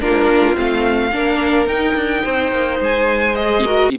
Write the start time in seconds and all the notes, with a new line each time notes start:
0.00 A#3 D4 F4 A#4
0.54 A3 C4 F5
1.11 A#3 D4 A#4
1.66 D#4 G5
1.95 D4
2.23 C4 C5
2.51 A#3
2.80 G#3 G#5
3.35 G#4 D#5
3.63 F#4 A#4